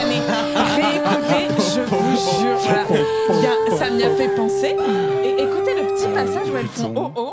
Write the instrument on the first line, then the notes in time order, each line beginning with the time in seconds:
horn
0.00 D4
1.89 G4
2.85 A4
3.81 G4